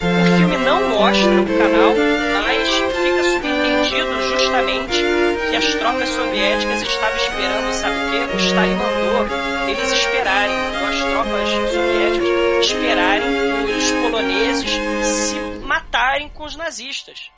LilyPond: <<
  \new Staff \with { instrumentName = "violin" } { \time 4/4 \tempo 4 = 123 f''4 e''4 d''4 c''4 | f''4 g''4 a''4 g''4 | e''2 f''4 g''4~ | g''4 gis''4 fis''2 |
f''4 dis''2 f''4 | g''4 gis''8 g''8 f''4 dis''4 | f''4 cis''4 dis''4 f''4 | gis''4 g''4 gis''2 | }
  \new Staff \with { instrumentName = "violin" } { \time 4/4 c''2 b'4 a'4~ | a'8 d''8 c''2 d''4 | c''2 ais'2 | c''2 cis''4 dis''4~ |
dis''8 cis''4. c''4 cis''4~ | cis''4 dis''4. cis''8 c''4~ | c''4 ais'4 gis'2~ | gis'4 ais'4 c''2 | }
  \new Staff \with { instrumentName = "viola" } { \time 4/4 a'4 g'4. f'8 e'4 | d'8 ais'8 a'8 g'8 f'4 d'4 | g'2 f'4 dis'4~ | dis'2 ais'4 gis'4~ |
gis'4 ais'4 gis'2 | ais'4 gis'2. | f'2 dis'4 cis'4 | dis'4 cis'4 dis'2 | }
  \new Staff \with { instrumentName = "cello" } { \time 4/4 f4 c'4 g4 a4 | d'4 e'4 f'4 b4 | c'2 d'4 dis'8 d'8 | c'8 ais8 gis4 ais4 c'4 |
cis'4 fis4 gis4 cis'4 | c'8 ais8 c'4 cis'4 gis4 | a4 ais4 c'4 cis'4 | c'4 ais4 gis2 | }
>>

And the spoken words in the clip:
O filme não mostra o canal, mas fica subentendido justamente que as tropas soviéticas estavam esperando, sabe o que? O Stalin mandou eles esperarem, mandou as tropas soviéticas esperarem os poloneses se matarem com os nazistas.